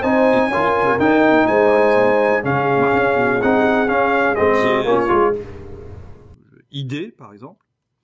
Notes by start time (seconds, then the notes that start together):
0.00 C4 D#4 C5 G#5
0.48 C#4 F4 A#4
0.99 D#4 G5
1.47 G#3 C5 G#5
2.42 C#3 C#4 G#4 F5
2.93 C#4
3.41 C4 D#4 F#5
3.87 C#4 F5
4.35 G#3 C4 D#5
4.60 F#4
4.84 A#3 C#4 F4 C#5
5.08 G#3 F4